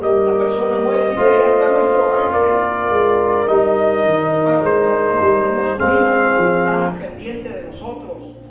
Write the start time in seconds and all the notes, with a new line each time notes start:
0.00 G3 G4 A#4 D#5
1.16 A3 F4 C5
2.32 A#3 A#4 D5
2.89 G#3
3.47 G3 D#4 D#5
4.04 D#3
4.60 G#3 C5
5.21 G3
5.75 G#3 C4 G#4 F5
6.37 F3